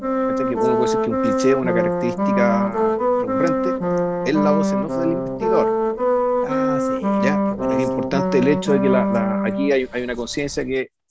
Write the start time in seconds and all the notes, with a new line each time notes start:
0.00 C4
0.54 A3
1.08 C4
1.62 F3
2.16 G3
2.72 A3
2.97 B3
3.26 C4
3.79 F3
4.32 G3
4.86 C3
5.39 A3
5.97 B3
6.47 C4
7.01 G3
7.57 C3
8.11 F#3
8.65 G3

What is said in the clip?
que uno puede decir que un cliché, una característica recurrente, es la voz en off del investigador. Ah, sí. ¿Ya? es importante el hecho de que la, la, aquí hay, hay una conciencia que